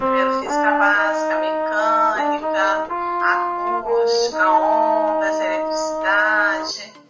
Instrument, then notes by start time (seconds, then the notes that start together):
trombone
0.00 C4
0.48 D4
0.95 D#4
2.17 D4
2.41 D#4
2.89 F4
3.84 A#3
4.31 D#4